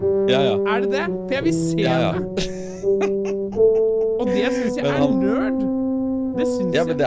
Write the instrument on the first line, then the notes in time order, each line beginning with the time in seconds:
tuba
0.00 G3
1.05 F#3
1.41 E3
2.12 F#3
2.81 G3
3.55 A3
4.23 B3
4.95 C4
6.34 B3